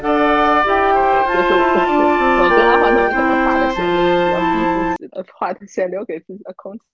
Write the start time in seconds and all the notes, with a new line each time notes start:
0.00 D4 A4 D5 F#5
0.64 E4 G4 G5
0.94 C5
1.24 F4 A5
1.57 E4
1.87 D4 D5
2.18 C4
2.48 A#3 G5
3.11 C4 E4 C5
3.74 F3 F4 A5
4.35 E4